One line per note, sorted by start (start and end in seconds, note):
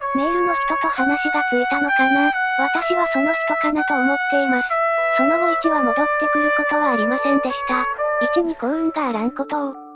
0.00 0.94 C#5
0.96 1.88 F#5
1.88 2.34 G5
2.34 2.80 F#5
2.81 3.75 E5
3.76 4.69 F#5
4.69 5.63 E5
5.63 7.48 D5
7.48 7.95 C#5
7.97 8.44 D5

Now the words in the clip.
メールの人と話がついたのかな？私はその人かなと思っています。その後1は戻ってくることはありませんでした。1に幸運があらんことを、っ